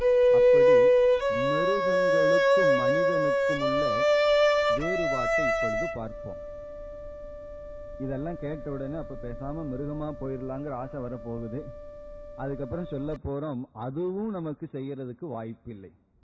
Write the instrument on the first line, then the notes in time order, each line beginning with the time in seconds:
violin
0.00 B4
1.19 C#5
3.59 D5
4.81 E5
5.98 D5